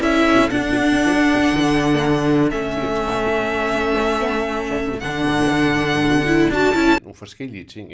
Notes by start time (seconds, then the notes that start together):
0.00 C#4 E4 A4 E5
0.49 D4 F#5
1.52 D3
2.50 A3 C#4 E5
4.99 D3 D4 F#5
6.26 E4
6.49 D4 F#4 A5
6.74 C#4 E4